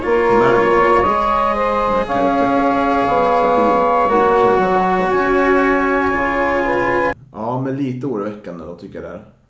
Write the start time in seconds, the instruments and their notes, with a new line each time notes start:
0.00 bassoon A#3, cello F4, flute C#5
0.07 saxophone A#4
0.54 saxophone C#5
1.02 bassoon G#3, cello G#4, flute D#5
1.55 saxophone C5
2.06 bassoon C#4, saxophone C#5, flute F5
3.07 bassoon B3
4.08 bassoon A#3, cello F#4, flute F#5
4.58 bassoon F#3
5.10 bassoon C#4, flute G#5
6.12 bassoon C#3, cello F4
6.64 saxophone B4